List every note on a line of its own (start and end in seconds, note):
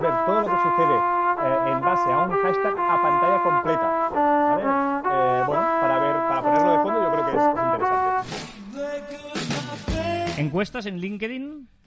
0.00 0.46 E4
0.46 1.37 F4
1.37 1.82 E4
1.82 2.28 F4
2.30 2.76 G4
2.76 3.65 F4
3.65 4.11 E4
4.14 4.60 D4
4.60 5.03 C#4
5.03 5.49 F#4
5.52 6.42 E4
6.42 6.87 D4
6.87 7.32 E4
7.35 7.56 D4
7.56 7.78 E4
7.79 8.25 F#4